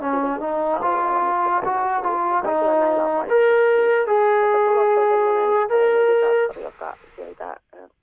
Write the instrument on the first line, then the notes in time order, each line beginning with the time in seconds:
trombone
0.00 C#4
0.39 D#4
0.81 F4
1.64 F#4
2.03 F4
2.44 D#4
3.29 A#4
4.07 G#4
5.69 A#4